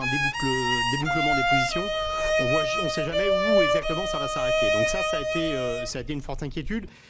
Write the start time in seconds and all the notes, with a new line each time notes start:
0.00 G#5
0.33 A#5
1.05 F5
1.70 D#5
3.12 D5
3.82 D#5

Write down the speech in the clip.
un déboucle, débouclement des positions, on voit, on sait jamais où exactement ça va s'arrêter. Donc ça, ça a été, ça a été une forte inquiétude.